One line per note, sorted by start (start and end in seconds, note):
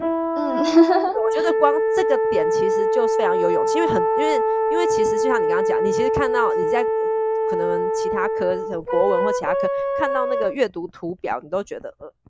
0.00 1.11 E4
1.12 8.86 A4
8.86 9.42 B4
9.44 10.55 C#5